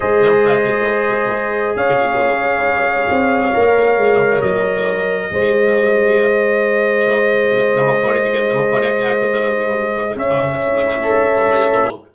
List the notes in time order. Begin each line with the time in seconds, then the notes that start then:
0.00 G#3 G#4 C5 D#5
1.75 C#4 C#5 F5
3.09 C4
3.53 A#3 A#4
3.96 G#3
4.41 F#3 D#5
5.30 G#3 G#4 C5
10.15 C#4 C#5 E5
11.02 A4